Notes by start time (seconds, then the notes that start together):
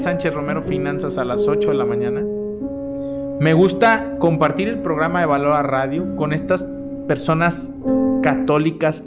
0.00 C#4
0.65 F#3
1.30 G#3
2.60 C#4
7.84 C4